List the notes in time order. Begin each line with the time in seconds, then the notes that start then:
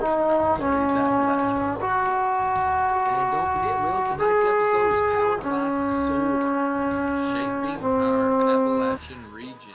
0.00 D#4
0.59 C#4
1.81 F#4
4.19 G#4
5.42 C#4
7.79 C4